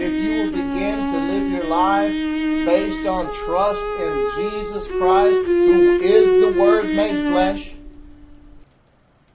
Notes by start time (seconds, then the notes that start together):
0.00 D#4
0.52 C#4
1.60 D#4
3.23 G#4
4.89 F#4
5.45 F4
6.00 F#4
6.53 F4
6.81 D#4
7.08 D4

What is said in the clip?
if you will begin to live your life based on trust in Jesus Christ, who is the Word made flesh,